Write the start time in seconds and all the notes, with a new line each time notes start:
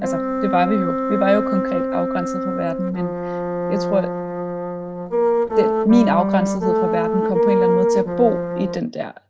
0.00 C4
2.93 F3
5.09 A#3
5.48 A3
5.88 G3
6.59 A3
7.32 A#3
8.04 F3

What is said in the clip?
Altså, det var vi jo. Vi var jo konkret afgrænset fra verden, men jeg tror, den, min afgrænsethed fra verden kom på en eller anden måde til at bo i den der,